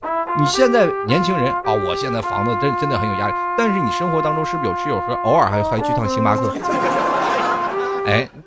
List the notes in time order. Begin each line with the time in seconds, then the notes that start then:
0.03 E4
0.27 F4
0.53 G4
1.08 F4
1.64 G4
2.23 F4
5.50 D#4
5.79 D4
6.02 C4
6.62 F4
7.71 G4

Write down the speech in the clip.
你现在年轻人啊，我现在房子真真的很有压力，但是你生活当中是不是有吃有喝，偶尔还还去趟星巴克？哎，